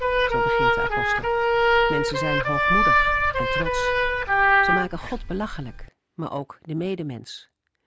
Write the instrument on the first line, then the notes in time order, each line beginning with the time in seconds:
oboe
0.00 B4
0.29 A#4
0.90 G#4
1.22 A#4
2.13 C5
2.44 D5
3.34 C5
3.64 B4
4.27 G4